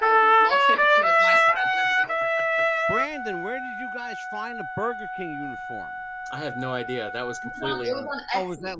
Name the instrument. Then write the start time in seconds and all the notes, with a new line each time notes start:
trumpet
0.01 A4
0.50 C#5
0.77 D5
1.03 E5
1.55 F#5
2.08 E5
3.08 F#5